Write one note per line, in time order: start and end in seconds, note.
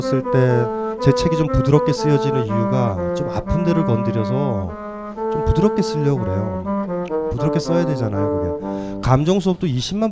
0.00 0.22 C4
0.22 0.46 B3
0.46 0.96 A3
0.97 1.46 B3
1.46 1.70 C4
1.73 1.96 B3
1.96 2.45 A3
2.47 2.94 G3
2.94 3.43 F3
3.45 4.66 G3
4.66 5.15 G#3
5.15 6.13 A3
6.14 6.63 F#3
6.63 6.86 G3
6.86 7.08 F3
7.08 7.33 D#3
7.36 7.61 D3
7.63 8.11 C3
8.11 8.58 D3
8.58 9.08 G2